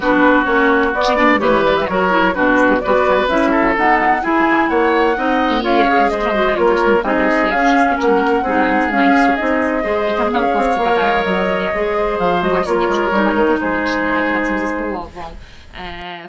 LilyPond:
<<
  \new Staff \with { instrumentName = "flute" } { \time 4/4 \tempo 4 = 128 b'4 cis''4 d''4 cis''8 d''16 e''16 | cis''4 b'4 d''4 e''4 | fis''4 gis''4 fis''2 | f''4 dis''4 cis''4 dis''4 |
f''4 fis''2 f''4 | dis''2 f''2 | dis''2 f''8 dis''8 cis''4~ | cis''4 c''2. | }
  \new Staff \with { instrumentName = "oboe" } { \time 4/4 fis'2~ fis'8 d''8 b'4 | ais'4 fis'4 b'4. a'8~ | a'4 gis'4 cis''4 dis''4 | cis''4 c''4 ais'4 gis'4~ |
gis'4 ais'4 gis'2~ | gis'4 c''4 cis''2~ | cis''4. c''4. ais'4~ | ais'4 gis'2. | }
  \new Staff \with { instrumentName = "clarinet" } { \time 4/4 d'4 cis'4 b8 d'8 g'4 | fis'8 e'8 d'4 fis'4 e'4 | b4 e'2 dis'4 | f'8 gis'4 fis'8 f'4 dis'4 |
cis'2 dis'4 cis'4 | dis'4 gis'2 ais'4~ | ais'4 gis'4. fis'8 f'4 | dis'1 | }
  \new Staff \with { instrumentName = "bassoon" } { \time 4/4 b4 ais4 b4 e4 | fis4 b,4 b4 cis'4 | dis'4 e'4 ais4 c'4 | cis'4 gis4 ais4 c'4 |
cis'4 ais4 c'4 cis'4 | c'4 gis4 cis'8 c'8 ais8 gis8 | fis4 gis4 f4 ais8 gis8 | g8 dis8 gis2. | }
>>